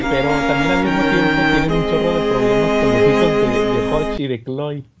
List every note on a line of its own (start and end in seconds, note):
0.00 0.83 A#3
0.00 1.68 C#4
0.00 1.67 A#4
0.00 0.84 F5
0.85 1.67 D#3
0.85 1.68 G5
1.67 4.17 G#3
1.67 4.18 C4
1.67 4.17 G#4
1.67 4.18 D#5